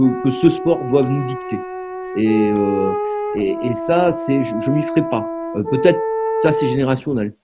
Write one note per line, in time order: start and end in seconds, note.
0.02 2.24 F#4
2.24 3.38 G#4
3.38 5.63 E4
5.63 6.77 A4